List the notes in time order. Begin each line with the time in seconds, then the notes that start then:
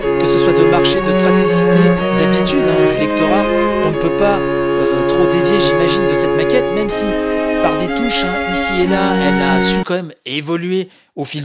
0.00 C#3 F4 G#4 C#5
0.97 F#3 G#4 C#5
1.47 F3
1.98 F#3 A#4 D#5
2.47 D#3 F#4
2.95 G#3 D#4 C5
3.46 F4
3.69 F#4
3.92 C#3 F4 G#4 C#5
6.89 C4 D#4 D#5
7.85 C#4 F5
8.85 F#3 A#4 F#5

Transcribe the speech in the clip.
que ce soit de marché, de praticité, d'habitude hein, du lectorat, on ne peut pas euh, trop dévier, j'imagine, de cette maquette, même si par des touches, hein, ici et là, elle a su quand même évoluer au fil